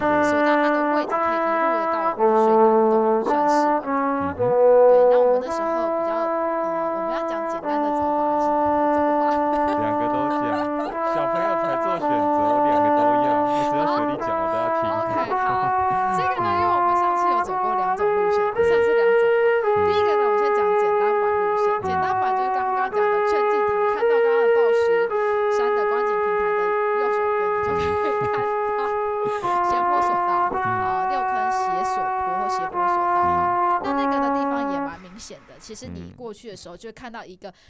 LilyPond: \new Staff \with { instrumentName = "trombone" } { \time 4/4 \tempo 4 = 55 d'4 e'4 a4 d'8 cis'8 | b4 e'2 d'4~ | d'2 e'4 d'4~ | d'4 e'4 fis'4 f'4 |
fis'8 gis'8 ais'4 gis'2 | fis'4 gis'4 ais'4 gis'4~ | gis'2. f'4 | fis'2 f'4 cis'4 | }